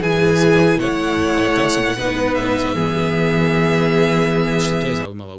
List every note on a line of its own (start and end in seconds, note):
0.00 0.78 E3
0.00 1.97 E4
0.00 0.79 G#4
0.00 0.79 G#5
0.79 1.97 A3
0.79 1.96 C#5
0.79 2.34 F#5
1.97 2.74 B3
1.97 2.75 D#4
1.97 2.74 B4
2.34 5.05 E5
2.74 5.05 E3
2.74 5.05 B3
2.74 5.05 G#4